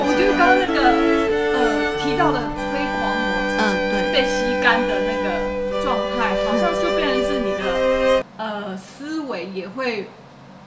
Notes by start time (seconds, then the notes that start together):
0.00 B3 D4 B4 G5
0.64 C#4 E4 A4 E5
1.29 D4 F#5
1.95 D3
2.54 G3 B4 G5
5.69 G4 D5
7.59 C4 C5 D#5